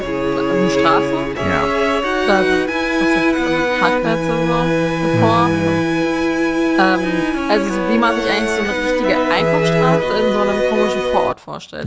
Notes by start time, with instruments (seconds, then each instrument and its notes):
0.00 cello C#3, viola E4, violin G#4 C#5
1.36 cello C#4, viola G#4, violin C#5 E5
2.02 cello D#4, viola F#4, violin F#5
2.34 violin B4
2.67 viola E4, cello E4, violin G#5
3.32 cello B3, violin F#5
3.69 viola D#4
4.02 cello E3, viola E4, violin G#5
6.03 cello E4
7.03 cello D#4
7.34 cello C#4, violin C#5
7.68 cello B3
7.98 cello A3, violin F#5
8.67 cello B3, viola D#4, violin B4
9.03 violin E5
9.35 cello E3, viola G#4
9.99 cello B3, viola F#4, violin D#5